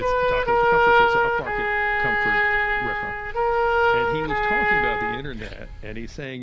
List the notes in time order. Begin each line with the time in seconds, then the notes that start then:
0.00 B4
0.46 A#4
1.45 G#4
3.34 A#4
4.28 G#4